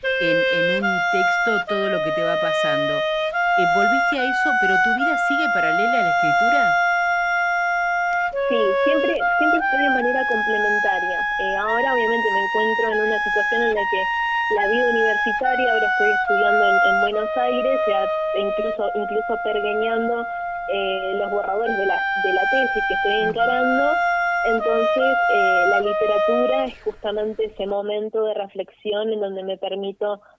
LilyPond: \new Staff \with { instrumentName = "clarinet" } { \time 4/4 \tempo 4 = 72 c''4 f''4 dis''2 | f''4 fis''4 f''2~ | f''2 cis''4 f''8 g''8 | gis''2 ais''4. gis''8~ |
gis''8 ais''4 gis''4 fis''4 f''8~ | f''8 dis''2 f''4.~ | f''2 g''2 | f''4. dis''8 f''4 dis''4 | }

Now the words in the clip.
en, en un texto todo lo que te va pasando. Eh, ¿Volviste a eso, pero tu vida sigue paralela a la escritura? Sí, siempre, siempre fue de manera complementaria. Eh, ahora obviamente me encuentro en una situación en la que la vida universitaria, ahora estoy estudiando en, en Buenos Aires, ya incluso, incluso pergeñando eh, los borradores de la, de la tesis que estoy encarando, entonces eh, la literatura es justamente ese momento de reflexión en donde me permito